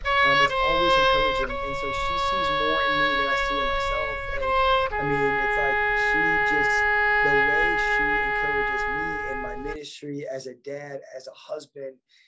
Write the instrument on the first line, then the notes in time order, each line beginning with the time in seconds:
oboe
0.04 C#5
0.49 C5
1.48 C#5
4.40 C5
4.90 G#4